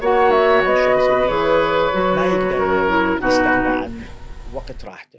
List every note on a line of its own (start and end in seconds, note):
0.00 0.63 A#3
0.00 1.27 F#4
0.00 0.96 C#5
0.00 0.30 F#5
0.30 0.62 E5
0.63 1.27 B3
0.63 1.28 D#5
0.96 2.55 B4
1.27 1.92 E3
1.27 1.91 G#4
1.27 3.19 C#5
1.92 2.55 F#3
1.92 2.87 F#4
2.55 3.18 F#2
2.55 3.20 A#4
2.87 3.19 E4
3.19 3.84 B2
3.19 3.83 D#4
3.19 3.84 F#4
3.19 3.87 B4